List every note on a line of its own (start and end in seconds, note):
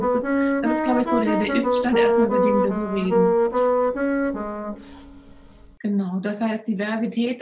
0.00 0.21 B3
0.22 0.63 C#4
0.63 1.04 D#4
1.05 1.25 E4
1.25 1.46 D#4
1.47 1.62 C#4
1.62 1.83 B3
1.91 2.28 A#3
2.28 2.68 B3
2.68 3.09 G#3
3.09 3.50 A#3
3.51 3.92 B3
3.94 4.33 C#4
4.33 4.74 G#3